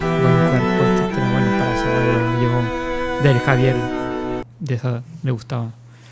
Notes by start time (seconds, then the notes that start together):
0.00 E3 B3 G4 E5
0.52 F#3 A4
1.09 G3 E4 B4 G5
1.64 A3
2.22 B3 F#5
3.31 B2 D#4
3.89 A4